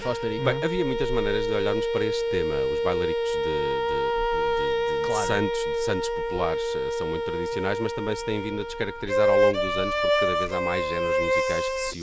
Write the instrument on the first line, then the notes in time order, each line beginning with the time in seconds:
violin
0.00 A#4
9.08 C5
9.54 D5
10.49 C5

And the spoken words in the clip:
Faustarico. Bem, havia muitas maneiras de olharmos para este tema. Os bailaricos de, de, de, de- de Claro. santos, de santos populares, eh, são muito tradicionais, mas também se têm vindo a descaracterizar ao longo dos anos porque cada vez há mais géneros musicais que se